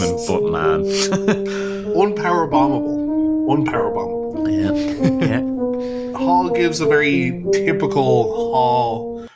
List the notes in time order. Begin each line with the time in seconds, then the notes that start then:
0.00 A#3
0.27 G#3
0.60 G3
1.83 G#3
2.51 D4
3.07 D#4
3.73 A#3
4.33 D#4
4.64 D4
4.99 C4
5.57 B3
6.18 C4
6.47 A#3
6.83 A3
7.11 F3
7.45 G3
8.05 A3
8.34 A#3